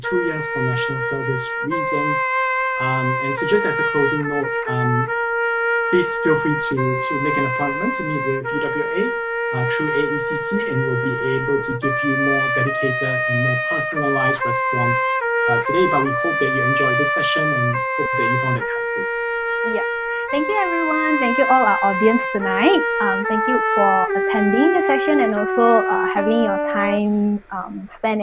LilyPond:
\new Staff \with { instrumentName = "trumpet" } { \time 4/4 \tempo 4 = 71 ais'2 c''2 | ais'4 a'16 ais'16 a'8 ais'2 | c''2 ais'2~ | ais'2 d''4 dis''4~ |
dis''8 d''8 c''4 ais'8 c''8 d''4~ | d''4 c''4 ais'2 | c''2~ c''8 ais'4 a'8~ | a'8 g'4. fis'4 d'4 | }